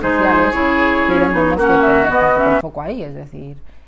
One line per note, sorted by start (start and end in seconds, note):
0.00 0.53 G#3
0.00 0.52 D#4
0.00 1.57 G#4
0.00 0.51 C5
0.51 1.05 C#3
0.51 1.29 E4
0.51 1.56 C#5
1.06 1.32 C#4
1.29 1.56 B3
1.29 1.55 D#4
1.56 2.08 A#3
1.56 2.07 C#4
1.56 2.61 F#4
1.56 1.81 F#5
1.81 2.07 E5
2.07 2.33 B3
2.07 2.61 B3
2.07 2.37 D#5
2.35 2.61 C#4
2.35 2.61 E5